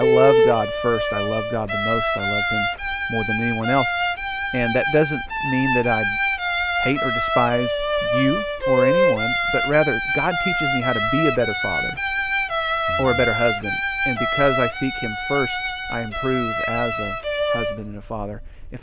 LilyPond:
\new Staff \with { instrumentName = "violin" } { \time 4/4 \tempo 4 = 108 a'4 d''2 e''4 | f''4 g''4. f''4 g''8~ | g''4. a''4 g''4 f''8~ | f''8 e''4 d''2 c''8~ |
c''8 f''4 g''4 f''4 e''8~ | e''8 fis''4 g''4 e''4 f''8~ | f''8 g''4 e''4 fis''4.~ | fis''4 e''2 d''4 | }